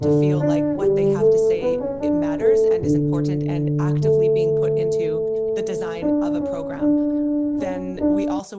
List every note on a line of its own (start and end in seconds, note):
0.00 0.39 D3
0.39 0.79 D4
0.80 1.19 G3
1.19 1.59 A3
1.61 1.80 B3
1.80 2.00 C#4
2.00 2.40 D4
2.40 2.80 A3
2.82 4.01 D3
4.01 6.01 A3
6.02 6.39 D4
6.39 6.79 C#4
6.79 7.58 D4
7.58 7.98 C#4
8.00 8.39 D4